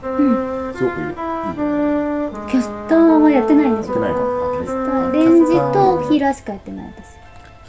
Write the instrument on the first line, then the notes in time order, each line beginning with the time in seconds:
bassoon
0.01 C4
0.73 F4
1.15 E4
1.56 D4
2.31 G#3
3.06 A3
3.86 B3
4.65 C4
5.38 B3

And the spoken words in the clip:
うん。すごくいいよねあれね。キャスターはやってないんですよ。やってないかなあキャスタあーレンジとヒーラーしかやってない私。